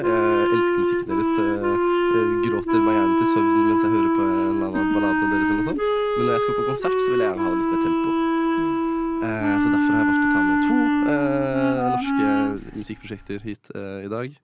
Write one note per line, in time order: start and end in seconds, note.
0.00 1.04 F4
1.06 1.58 E4
1.60 2.64 F4
2.64 4.70 E4
4.70 5.74 D#4
5.75 6.79 G#4
6.79 7.31 F#4
7.34 9.38 E4
9.38 11.47 D4
11.49 11.75 C#4
11.75 12.01 B3
12.01 12.53 C#4